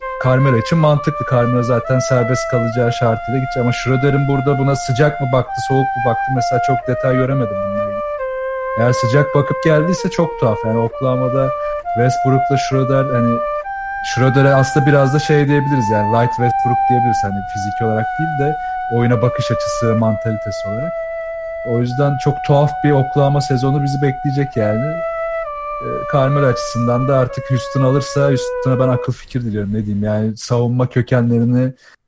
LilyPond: \new Staff \with { instrumentName = "flute" } { \time 4/4 \tempo 4 = 66 c''4 d''4 e''4 f''4~ | f''2 g''4 f''8 dis''8 | d''4 c''2 ais'4 | d''4 f''4 d''4 g''4~ |
g''4 a''4 g''4 fis''4~ | fis''4 d''4 e''2 | fis''2. e''4 | d''2 cis''4 b'4 | }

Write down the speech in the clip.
Carmelo için mantıklı. Carmelo zaten serbest kalacağı şartıyla gidecek ama Schroeder'in burada buna sıcak mı baktı, soğuk mu baktı mesela çok detay göremedim bununla ilgili. Eğer sıcak bakıp geldiyse çok tuhaf. Yani Oklahoma'da Westbrook'la Schroeder hani Schroeder'e aslında biraz da şey diyebiliriz yani Light Westbrook diyebiliriz hani fiziki olarak değil de oyuna bakış açısı, mantalitesi olarak. O yüzden çok tuhaf bir Oklahoma sezonu bizi bekleyecek yani. E, açısından da artık Houston alırsa Houston'a ben akıl fikir diliyorum ne diyeyim. Yani savunma kökenlerini